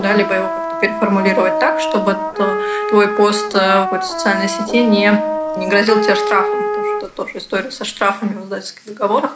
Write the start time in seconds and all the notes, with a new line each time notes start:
0.00 E4
1.16 D#4
2.33 G#4
3.51 F#4
4.10 E4
4.69 D#4
5.87 G#4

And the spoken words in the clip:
да, либо его как-то переформулировать так, чтобы твой пост в какой-то социальной сети не не грозил тебе штрафом, потому что это тоже история со штрафами в издательских договорах.